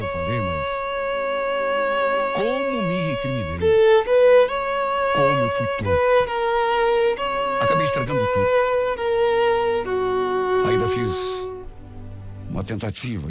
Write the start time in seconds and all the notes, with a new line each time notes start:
0.00 C#5
3.60 A4
4.06 B4
4.48 C#5
5.85 B4
6.26 A#4
7.17 C#5
8.08 B4
8.96 A#4
9.84 F#4